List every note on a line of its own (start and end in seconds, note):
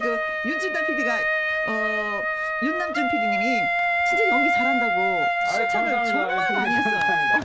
0.00 2.94 D#5
2.94 6.27 F5
6.29 6.65 F#5
6.65 7.39 G#5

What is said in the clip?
그 윤진단 PD가 어, 윤남중 PD님이 진짜 연기 잘한다고 칭찬을. 정말 예, 많이 했어요. 감사합니다.